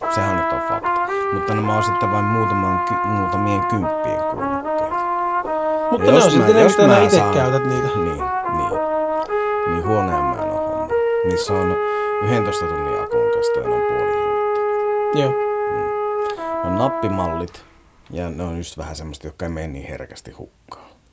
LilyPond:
\new Staff \with { instrumentName = "trombone" } { \time 4/4 \tempo 4 = 110 e'4. f'8 g'4 f'4~ | f'2. dis'4 | cis'8 dis'8 f'4 dis'4 gis'4~ | gis'2. fis'8 f'8 |
dis'4 gis'4 fis'8 f'8 dis'4 | ais'4 gis'2. | ais'4 gis'2.~ | gis'2 e'2 | }